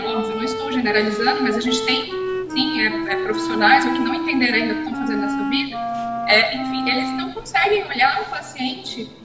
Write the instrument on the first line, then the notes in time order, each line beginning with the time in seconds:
clarinet
0.00 A4
0.83 G#4
1.64 A4
2.07 F#4
2.45 D#4
2.87 E4
3.07 F#4
3.29 E4
4.48 D#4
4.88 C#4
5.69 A#3
6.53 C4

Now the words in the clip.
óbvio, não estou generalizando, mas a gente tem, sim, é, é, profissionais ou que não entenderam ainda o que estão fazendo nessa vida, é, enfim, eles não conseguem olhar o paciente